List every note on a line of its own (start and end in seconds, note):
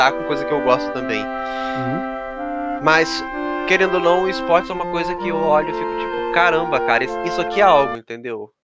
0.00 0.95 B3
0.00 0.49 E4
0.00 2.81 G4
0.00 0.94 D5
0.50 0.92 D4
0.92 2.33 C4
0.92 3.30 C4
0.92 2.34 E5
2.35 2.82 D4
2.35 2.78 F5
2.78 3.29 E4
2.78 5.17 C5
2.78 4.65 G5
3.31 3.72 D4
3.31 3.76 F4
3.72 4.19 E4
3.72 4.23 G4
4.23 4.71 C4
4.23 4.67 E4
4.67 5.19 F3
4.67 7.95 F4
4.67 5.17 A5
5.17 5.63 G3
5.17 5.61 A#4
5.17 6.10 A#5
5.61 6.09 A3
5.61 6.54 C5
6.09 7.01 A#3
6.09 6.56 A5
6.54 7.01 A#4
6.54 7.03 G5
7.01 7.94 A3
7.01 7.51 C5
7.07 7.95 F5
7.51 7.95 D5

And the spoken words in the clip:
com coisa que eu gosto também. Uhum. Mas, querendo ou não, o esporte é uma coisa que eu olho e fico tipo, caramba, cara, isso aqui é algo, entendeu?